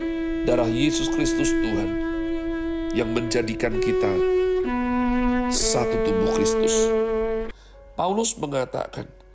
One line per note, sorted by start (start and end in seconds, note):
0.00 3.71 E4
3.71 4.64 F#4
4.64 5.58 B3
5.61 7.48 A3